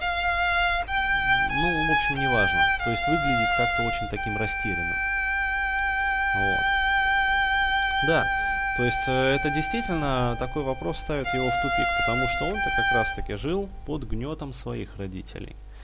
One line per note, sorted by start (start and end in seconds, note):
0.00 0.82 F5
0.87 1.49 G5
1.49 2.15 G#5
2.16 2.79 G5
2.79 4.11 F5
4.15 11.23 G5
11.23 12.53 F5
12.53 13.19 G5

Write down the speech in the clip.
ну, в общем, неважно. То есть выглядит как-то очень таким растерянным. Вот. Да, то есть э, это действительно такой вопрос ставит его в тупик, потому что он-то как раз-таки жил под гнетом своих родителей.